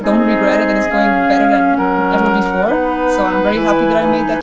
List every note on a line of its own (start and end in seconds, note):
0.00 0.90 C4
0.00 0.86 D#4
0.00 1.77 G#4
0.00 0.90 D#5
0.86 2.62 C#4
0.86 1.78 C#4
0.86 1.76 F5
1.76 2.67 F#3
1.76 2.65 A#4
1.76 3.52 F#5
2.67 3.54 B3
2.67 3.53 D#4
2.67 4.41 B4
3.53 4.41 E3
3.53 3.97 E4
3.53 4.41 G#5
3.98 4.41 D#4